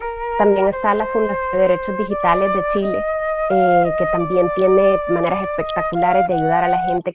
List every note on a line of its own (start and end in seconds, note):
0.00 0.70 A#4
0.71 2.09 C5
2.09 2.79 D5
2.80 3.49 D#5
3.49 3.84 F5
3.84 4.18 D#5
4.18 5.58 D5
5.58 5.92 D#5
5.93 6.28 F5
6.29 6.98 F#5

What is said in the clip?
También está la Fundación de Derechos Digitales de Chile, eh, que también tiene maneras espectaculares de ayudar a la gente